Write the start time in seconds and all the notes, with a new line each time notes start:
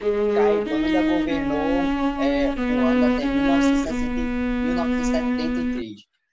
0.01 G#3
0.65 D#4
1.28 C#4
2.56 B3
3.21 C#4
3.89 B3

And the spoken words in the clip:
Caibanda governou é, Ruanda até 1960, 1973,